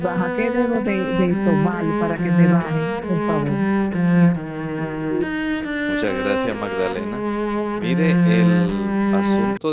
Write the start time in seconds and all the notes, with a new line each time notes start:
0.00 B3
0.85 C4
1.30 G3
1.71 G#3
2.18 F3
2.61 A#3
3.02 G#3
3.47 G3
3.94 F3
4.34 D#3
5.21 D#4
5.64 D4
6.06 C4
6.52 A#3
6.95 G#3
7.81 F3
8.69 G3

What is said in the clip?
baja. ¿Qué debo de, tomar para que me bajen, por favor? Muchas gracias, Magdalena. Mire, el asunto